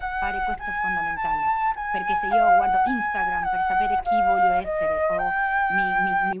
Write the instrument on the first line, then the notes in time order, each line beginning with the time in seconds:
flute
0.00 F#5
0.59 G#5
1.16 A5
1.75 G#5
2.31 F5
2.60 F#5
2.86 G#5
3.43 F#5
4.04 F5
4.63 D#5
5.18 G5